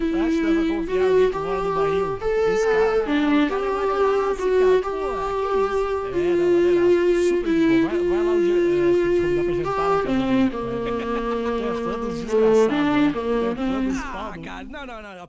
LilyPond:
\new Staff \with { instrumentName = "viola" } { \time 4/4 \tempo 4 = 137 e'2 fis'4 g'4~ | g'4 a'2 d'4 | g'2 fis'4 g'4~ | g'2 f'2~ |
f'4 e'4 f'2~ | f'2 g'4 c'4 | ais1 | a4 d'4 ais4 c'4 | }